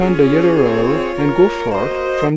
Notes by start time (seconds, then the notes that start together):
0.00 C#4 F4 G#4 C#5
0.57 C4
1.15 A#3 A#4
1.70 F#4 C5 D#5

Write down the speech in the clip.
on the yellow robe, and go forth from